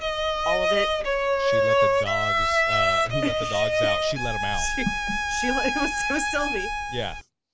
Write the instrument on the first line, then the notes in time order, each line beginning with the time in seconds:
violin
0.00 D#5
1.04 C#5
2.05 E5
3.10 D#5
4.15 G#5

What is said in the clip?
all of it. She let the dogs. Uh, who let the dogs out? She let them out. She, she it was it was Sylvie. Yeah.